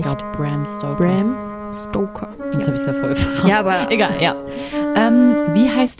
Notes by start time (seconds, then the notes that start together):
0.00 G#3
2.37 C#4
3.52 C#3
4.70 D4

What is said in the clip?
glaube Bram Stoker. Bram Stoker. Jetzt Ja. habe ich es ja voll verraten. Ja, aber- Egal, ja. Ähm, wie heißt